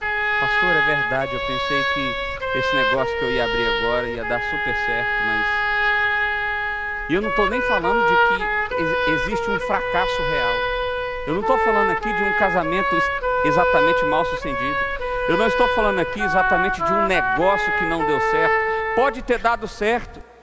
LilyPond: \new Staff \with { instrumentName = "oboe" } { \time 4/4 \tempo 4 = 100 gis'2 cis''2 | c''4 ais'2 gis'4~ | gis'1 | cis''8 b'8 ais'4 gis'8 b'4 ais'8 |
b'2. a'4 | gis'4 cis''4 b'2 | cis''4 b'2 fis'4 | e'8 fis'8 gis'4 a'2 | }